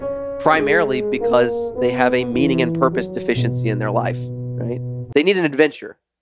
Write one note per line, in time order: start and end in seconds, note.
0.00 0.56 C#4
0.57 1.15 G#3
1.20 1.75 A#3
1.75 2.33 B3
2.34 2.91 E3
2.91 3.35 F#3
3.35 5.10 B2